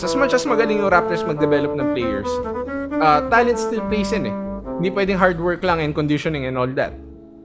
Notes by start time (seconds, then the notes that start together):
0.00 E3
0.45 D3
0.89 A3
1.35 D3
1.77 D4
2.00 C4
2.22 B3
2.43 A3
2.52 B3
2.66 C#4
2.90 D4
3.10 C4
3.32 B3
3.50 A3
3.76 G3
4.62 C3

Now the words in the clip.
As much as magaling yung Raptors mag-develop ng players, uh, talent still plays in eh. Hindi pwedeng hard work lang and conditioning and all that.